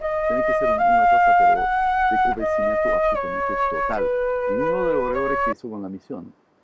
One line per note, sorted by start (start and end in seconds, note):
0.00 0.78 D#5
0.78 1.55 F5
1.55 2.34 F#5
2.39 3.14 D#5
3.14 3.93 C#5
3.96 5.14 B4
5.14 5.53 C#5